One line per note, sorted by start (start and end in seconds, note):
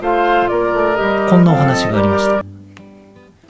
0.00 0.49 A3
0.00 0.94 F4
0.00 0.49 C5
0.00 0.48 F5
0.48 0.73 A#3
0.48 1.46 A#4
0.48 0.95 D5
0.73 0.97 A3
0.94 1.43 G4
0.94 1.44 D#5
1.01 1.47 G3
1.46 1.95 F3
1.46 1.90 C4
1.46 1.93 A4
1.46 1.70 F5
1.70 1.95 D#5
1.90 2.41 G3
1.90 2.38 G4
1.90 2.41 A#4
1.90 2.41 D5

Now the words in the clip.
こんなお話がありました